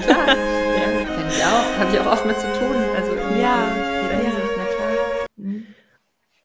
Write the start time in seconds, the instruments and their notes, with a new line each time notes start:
0.00 cello G#3, viola D#4, violin C5 G#5
1.05 cello C4, violin D#5 F#5
2.09 cello G#3, viola G#4, violin C5
3.16 cello C#4, violin C#5 F5
4.22 cello A#3, viola A#4, violin C#5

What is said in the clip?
klar. Ja, kenne ich auch. Habe ich auch oft mit zu tun. Also in, ja, in jeder ja. Hinsicht, na klar. Mhm.